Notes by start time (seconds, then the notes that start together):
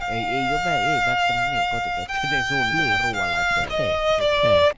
0.00 F5
2.08 G5
3.13 F5
3.69 D#5
4.20 D5